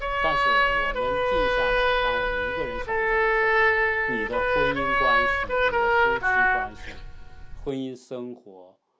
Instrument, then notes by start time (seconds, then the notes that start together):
oboe
0.00 C#5
0.94 B4
2.87 A4
4.31 B4
4.74 C#5
5.48 B4
5.71 A#4
6.21 F#4